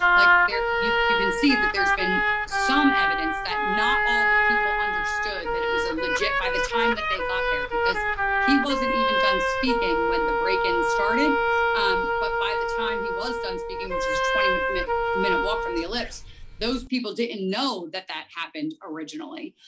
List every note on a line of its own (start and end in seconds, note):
0.00 0.49 F4
0.50 1.48 A#4
1.48 1.73 G#4
1.75 1.97 G4
1.97 2.47 G#4
2.50 3.49 G4
3.49 5.44 G#4
5.44 5.93 A#4
5.97 6.19 B4
6.19 6.42 C#5
6.42 6.67 B4
6.70 6.95 A#4
6.96 7.18 D#5
7.18 7.67 B4
7.70 7.94 A#4
7.94 8.16 G#4
8.16 8.66 G4
8.68 9.66 C5
9.66 13.88 A#4
13.89 14.87 C5
14.87 15.86 A#4